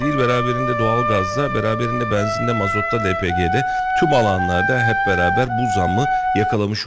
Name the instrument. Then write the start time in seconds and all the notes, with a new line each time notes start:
flute
0.00 D5
2.15 E5
3.27 F#5
4.36 G5
5.47 F#5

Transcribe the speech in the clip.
değil beraberinde doğalgazda, beraberinde benzinde, mazotta, LPG'de tüm alanlarda hep beraber bu zammı yakalamış